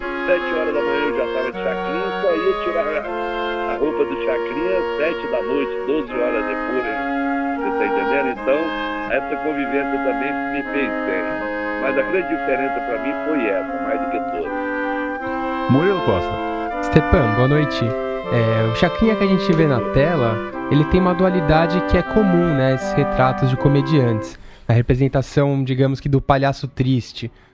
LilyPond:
<<
  \new Staff \with { instrumentName = "flute" } { \time 4/4 \tempo 4 = 79 cis''2 fis''4 dis''4 | f''4 cis''2. | dis''4 f''4 g''4 gis''4 | f''2 dis''4 c''4 |
f''4 e''4 f''4 g''4~ | g''4 f''2 e''4 | d''2. c''4 | d''4 e''4 d''4 c''4 | }
  \new Staff \with { instrumentName = "oboe" } { \time 4/4 gis'4 ais'8 c''8 cis''2 | c''4 ais'2. | gis'2 ais'4 c''4 | gis'1~ |
gis'2. g'4 | c''2 d''4. c''8~ | c''2 b'4 g'4~ | g'1 | }
  \new Staff \with { instrumentName = "clarinet" } { \time 4/4 f'2 ais'4 gis'4 | f'2. fis'4 | dis'4 cis'2 dis'4 | cis'2 dis'2 |
cis'2. d'4 | e'4 f'8 e'8 d'4 e'8 g'8 | a'4 g'4. f'8 e'4 | d'4 c'4 b4 e'4 | }
  \new Staff \with { instrumentName = "bassoon" } { \time 4/4 cis'8 c'8 ais4 fis4 gis4 | a4 ais2. | c'4 cis'4 ais4 gis4 | cis'2 c'4 gis4 |
cis'4 cis4 c'4 b4 | c'4 a4 b4 c'4 | f4 g2 c4 | b4 c'4 g4 c4 | }
>>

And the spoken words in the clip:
7 horas da manhã eu já estava de Chacrinha e só ia tirar a, a roupa do Chacrinha 7 da noite, 12 horas depois. Você está entendendo? Então, essa convivência também me fez bem. Mas a grande diferença para mim foi essa, mais do que todas. Murilo Costa. Stepan, boa noite. É, o Chacrinha que a gente vê na tela, ele tem uma dualidade que é comum, né? Esses retratos de comediantes. A representação, digamos que, do palhaço triste,